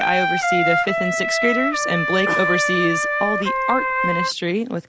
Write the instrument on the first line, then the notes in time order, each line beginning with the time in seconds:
trumpet
0.00 G5
0.42 F5
0.86 E5
1.71 D5
3.45 C5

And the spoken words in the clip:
I oversee the fifth and sixth graders, and Blake oversees all the art ministry with